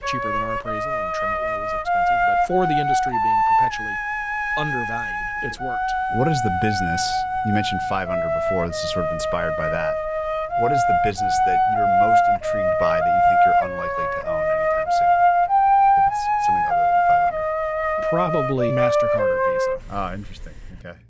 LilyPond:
\new Staff \with { instrumentName = "flute" } { \time 4/4 \tempo 4 = 97 cis''4 dis''2 f''4 | fis''4 a''4 gis''2~ | gis''4 fis''2.~ | fis''4 e''4 dis''2~ |
dis''4 f''4 fis''4 f''4 | dis''4 f''4 cis''4 dis''4 | f''4 g''4 gis''4 f''4 | dis''2 d''4 c''4 | }